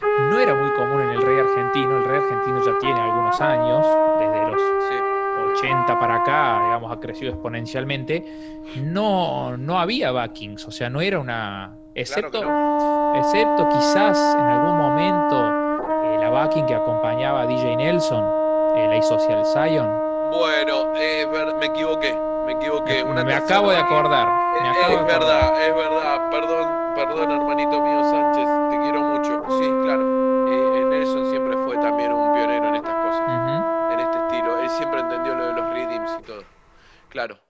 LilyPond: \new Staff \with { instrumentName = "trombone" } { \time 4/4 \tempo 4 = 53 gis'4 g'4. f'8 dis'4 | g'4 f'4 dis'2~ | dis'2. d'4~ | d'2 dis'2~ |
dis'1~ | dis'4 f'4 dis'4 e'4 | d'2 c'2 | d'4 e'2. | }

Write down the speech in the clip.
no era muy común en el rey argentino, el rey argentino ya tiene algunos años, desde los Sí. muy bien. 80 para acá, digamos, ha crecido exponencialmente, no, no había backings, o sea, no era una... Claro Excepto, que no. Excepto quizás en algún momento eh, la backing que acompañaba a DJ Nelson, eh, la Social Zion. Bueno, eh, me equivoqué, me equivoqué. Me, Una me tercera acabo de acordar. Eh, me acabo es de acordar. verdad, es verdad. Perdón, perdón, hermanito mío Sánchez, te quiero mucho. Sí, claro. Eh, Nelson siempre fue también un pionero en estas cosas, en este estilo. Él siempre entendió lo de los rhythms y todo. Claro.